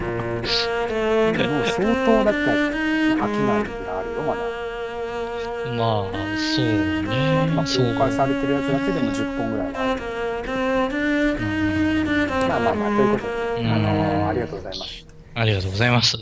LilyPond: \new Staff \with { instrumentName = "cello" } { \time 4/4 \tempo 4 = 132 ais,4 ais4 a4 ais4 | c'4 d'4 dis'4 gis4 | ais1~ | ais4. dis'2 c'8~ |
c'8 cis'2.~ cis'8~ | cis'4. c'8 ais4 c'4 | d'4 dis'4. d'8 c'8 ais8 | gis4 ais4 dis2 | }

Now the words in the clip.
うんもう相当だって飽きないぐらいあるよ、まだ。まあ、そうね。今そう公開されてるやつだけでも10本ぐらいはあるんで。うん。まあまあまあ、ということでね、うんあのーありがとうございます。ありがとうございます。